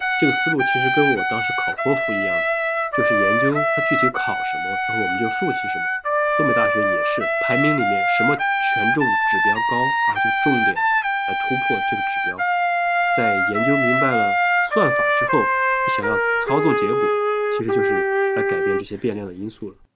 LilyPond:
\new Staff \with { instrumentName = "trumpet" } { \time 4/4 \tempo 4 = 102 fis''4 g''4 fis''4 e''4~ | e''4 d''4 e''4 fis''4~ | fis''2~ fis''16 d''4.~ d''16~ | d''16 e''4 f''4 g''4 a''8.~ |
a''16 ais''4 g''4 a''8 g''4~ g''16~ | g''4 f''2 e''4 | f''4 d''4 c''4~ c''16 ais'8. | gis'2 g'2 | }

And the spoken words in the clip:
这个思路其实跟我当时考托福一样，就是研究它具体考什么，然后我们就复习什么。东北大学也是排名里面什么权重指标高，然后就重点来突破这个指标。在研究明白了算法之后，你想要操纵结果，其实就是来改变这些变量的因素了。